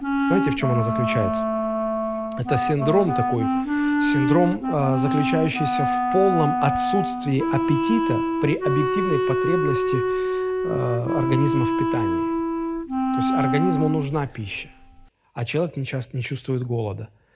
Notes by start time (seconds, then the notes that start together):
0.00 C#4
0.59 A3
2.43 B3
2.77 A3
3.05 B3
3.35 C4
3.65 D4
4.59 C4
4.76 B3
4.89 C4
5.52 B3
7.36 E4
8.57 F#4
11.03 E4
12.86 C4